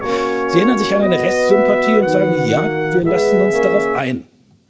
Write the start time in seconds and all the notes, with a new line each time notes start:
0.00 A#3 C#4 F#4 C#5
1.01 B3 D#5
1.50 E5
2.01 D#3 F#5
2.52 A#3
3.01 G#3 B3 G#4 E5
3.52 A#3 C#4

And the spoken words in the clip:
Sie erinnern sich an eine Restsympathie und sagen, ja, wir lassen uns darauf ein.